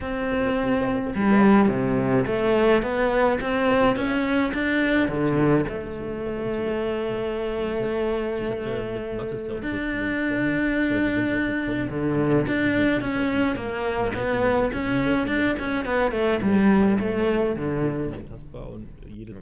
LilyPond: \new Staff \with { instrumentName = "cello" } { \time 4/4 \tempo 4 = 106 c'2 g4 c4 | a4 b4 c'4 cis'4 | d'4 d4 a2~ | a1~ |
a4 d'2.~ | d'4 d4 d'4 cis'4 | ais4 b4 cis'4 d'8 cis'8 | b8 a8 g4 a4 d4 | }